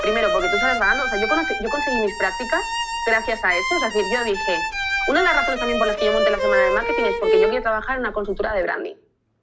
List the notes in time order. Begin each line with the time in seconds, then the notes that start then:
0.00 D#5
0.40 F5
0.81 G5
1.66 A5
2.06 A#5
3.50 C6
3.90 A#5
4.34 A5
4.71 G5
5.15 F5
5.56 D#5
5.97 D5
6.38 C5
6.80 A#4
7.22 A4